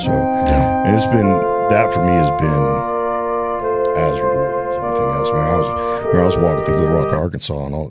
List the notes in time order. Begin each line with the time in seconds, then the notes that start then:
0.00 C4 D#4 C5 G5
1.20 A3 F4 F5
2.40 A#3 A#4 D5
3.59 A3 C5
4.80 A#3 A#4 D5
5.98 A3 G4 D#5
6.62 G3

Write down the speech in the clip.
So, Yeah. and it's been that for me has been as rewarding as anything else. I mean, I was, I remember I was walking through Little Rock, Arkansas, and all